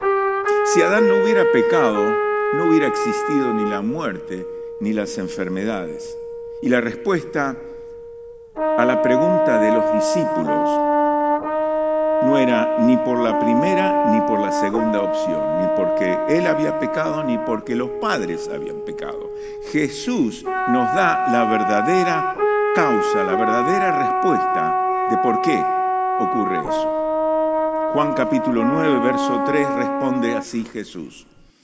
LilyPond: \new Staff \with { instrumentName = "trombone" } { \time 4/4 \tempo 4 = 63 g'8 gis'8 ais'4 gis'2 | ais'1~ | ais'4 dis'2 d'4 | dis'2 d'4. dis'8~ |
dis'2~ dis'8 gis'4.~ | gis'4. fis'2 gis'8~ | gis'8 fis'2.~ fis'8 | dis'2 cis'2 | }